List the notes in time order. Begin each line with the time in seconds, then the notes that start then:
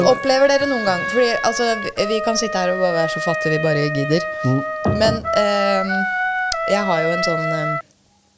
0.00 C#5
1.96 D#5
5.23 E5
5.87 F#5
6.52 E5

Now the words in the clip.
men opplever dere noen gang Fordi altså, vi, vi kan sitte her og bare være så fattige vi bare gidder. Mm. Men øh, jeg har jo en sånn ehm,